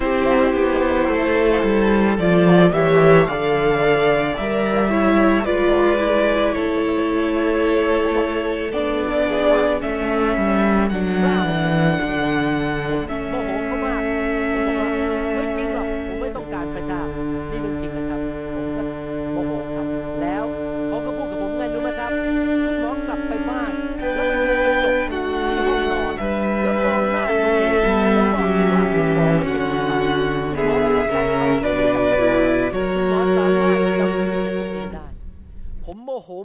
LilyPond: <<
  \new Staff \with { instrumentName = "violin" } { \time 4/4 \tempo 4 = 55 c''2 d''8 e''8 f''4 | e''4 d''4 cis''2 | d''4 e''4 fis''2 | e''2. fis''4~ |
fis''1~ | fis''2 g''4 fis''4 | e''2. fis''4 | e''4 d''4 cis''2 | }
  \new Staff \with { instrumentName = "violin" } { \time 4/4 g'4 a'4. cis''8 d''4~ | d''8 cis''8 b'4 a'2~ | a'8 gis'8 a'2.~ | a'1~ |
a'1~ | a'2 b'4 fis'4 | b'4 a'4 g'4 fis'4 | gis'8 ais'8 b'4 ais'2 | }
  \new Staff \with { instrumentName = "viola" } { \time 4/4 e'2 f'8 g'8 a'4 | ais'8 e'8 f'8 e'2~ e'8 | d'4 cis'4 d'2 | cis'2. d'4~ |
d'1~ | d'1~ | d'4 cis'8 b8 cis'2 | b8 cis'8 d'8 e'8 fis'2 | }
  \new Staff \with { instrumentName = "cello" } { \time 4/4 c'8 b8 a8 g8 f8 e8 d4 | g4 gis4 a2 | b4 a8 g8 fis8 e8 d4 | a2. d4~ |
d1 | d'4 cis'4 b4 a4 | g4 a8 g8 fis8 e8 d4~ | d8 cis8 b,4 fis2 | }
>>